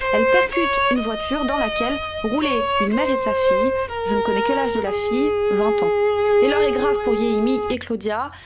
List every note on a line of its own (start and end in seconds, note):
0.00 0.48 C5
0.51 0.95 C#5
0.95 2.41 D#5
2.41 2.89 C#5
2.92 3.88 C5
3.88 4.84 A#4
4.84 7.74 G#4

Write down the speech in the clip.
Elles percutent une voiture dans laquelle roulaient une mère et sa fille. Je ne connais que l'âge de la fille, 20 ans. Et l'heure est grave pour Yeimi et Claudia.